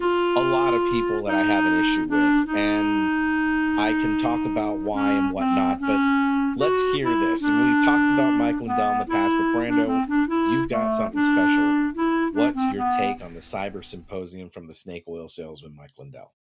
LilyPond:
\new Staff \with { instrumentName = "clarinet" } { \time 4/4 \tempo 4 = 146 f'2. dis'4~ | dis'4 d'4 dis'2~ | dis'1 | cis'4 c'4 cis'2 |
fis'4 e'4 d'2~ | d'4 b4 e'4. d'8 | c'8 d'8 e'4 a4 d'4~ | d'4 e'4 d'8 c'8 b4 | }